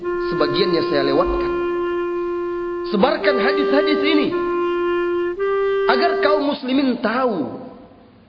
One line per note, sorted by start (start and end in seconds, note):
0.00 3.19 F4
3.19 4.27 G4
4.28 5.35 F4
5.36 6.43 G4